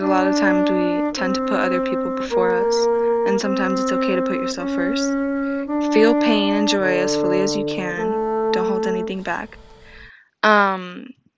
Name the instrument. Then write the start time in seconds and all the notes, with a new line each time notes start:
bassoon
0.00 D4
1.15 C4
2.29 A#3
3.41 C4
4.56 C#4
5.66 D4
6.79 D3
7.96 A3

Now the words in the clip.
a lot of times we tend to put other people before us, and sometimes it's okay to put yourself first. Feel pain and joy as fully as you can. Don't hold anything back. Um,